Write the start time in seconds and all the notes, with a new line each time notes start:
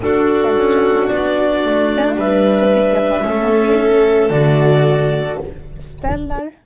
0.00 D4 F#4 A4
0.56 C#4
1.07 B3 D5
1.64 A3
2.15 G3 B4 E5
3.22 A3 C#4 A4
4.29 D3 F#4 D5